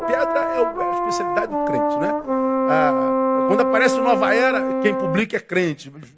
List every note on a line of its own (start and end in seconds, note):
0.00 0.74 E4
0.74 1.49 F4
1.49 2.23 D4
2.23 5.22 C4